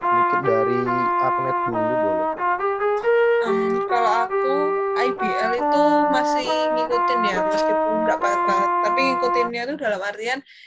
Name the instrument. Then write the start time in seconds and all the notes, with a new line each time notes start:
trombone
0.02 F4
0.43 G4
0.86 F4
1.72 D#4
2.37 F4
2.59 G4
2.80 G#4
3.03 A#4
3.46 G4
3.88 F#4
4.29 G4
5.19 F#4
5.58 D4
6.46 D#4
6.90 F4
7.35 D#4
8.21 F4